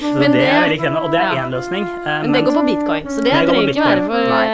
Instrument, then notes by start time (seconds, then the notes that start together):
bassoon
0.00 D4
0.77 E4
1.51 F4
2.26 D4
3.03 C#4
3.74 D4
4.11 C4